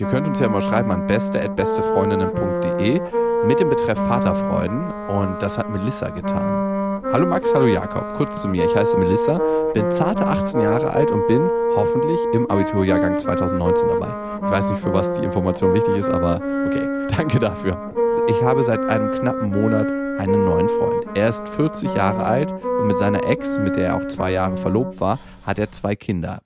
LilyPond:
\new Staff \with { instrumentName = "bassoon" } { \time 4/4 \tempo 4 = 77 g2 a4 f4 | ais4 g4 gis2 | g4 c'8 ais8 gis4 ais4 | dis8 f8 g8 dis8 ais2 |
dis'8 d'8 c'8 ais8 gis8 g8 f4 | ais8 c'8 cis'4 gis4 ais4 | c'4 cis'4 ais4 gis4 | fis4 b4 cis'4 fis4 | }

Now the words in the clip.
Ihr könnt uns ja mal schreiben an beste.bestefreundinnen.de mit dem Betreff Vaterfreuden und das hat Melissa getan. Hallo Max, hallo Jakob. Kurz zu mir. Ich heiße Melissa, bin zarte 18 Jahre alt und bin hoffentlich im Abiturjahrgang 2019 dabei. Ich weiß nicht, für was die Information wichtig ist, aber okay. Danke dafür. Ich habe seit einem knappen Monat einen neuen Freund. Er ist 40 Jahre alt und mit seiner Ex, mit der er auch zwei Jahre verlobt war, hat er zwei Kinder.